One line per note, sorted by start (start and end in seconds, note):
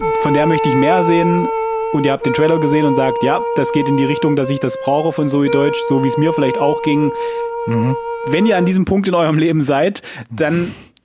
0.00 2.17 A4
2.21 4.37 A#4
4.37 5.44 C5
5.44 8.71 A#4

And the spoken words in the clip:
von der möchte ich mehr sehen. Und ihr habt den Trailer gesehen und sagt, ja, das geht in die Richtung, dass ich das brauche von Zoe Deutsch, so wie es mir vielleicht auch ging. Mhm. Wenn ihr an diesem Punkt in eurem Leben seid, dann